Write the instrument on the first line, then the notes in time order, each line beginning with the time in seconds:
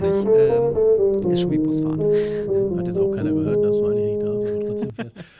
tuba
0.00 G3
0.25 A3
0.49 A#3
0.74 A3
0.97 G3
1.23 F3
1.48 D#3
1.97 G#3
2.47 G3
2.70 F3
2.94 G3
3.20 D#3
3.44 G#3